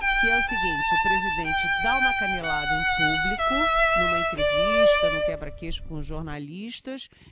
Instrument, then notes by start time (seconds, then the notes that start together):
violin
0.00 G5
0.48 A5
1.44 G5
2.43 F#5
3.38 E5
4.37 D5